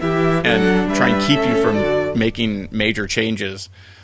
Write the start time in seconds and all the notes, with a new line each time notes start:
0.00 E3 E4 G4 E5
0.43 F#3 D4 A4 F#5
0.86 G3 B4 E5
1.29 A3 C#4 A4
1.73 D3 F#4 D5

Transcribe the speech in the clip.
and try and keep you from making major changes.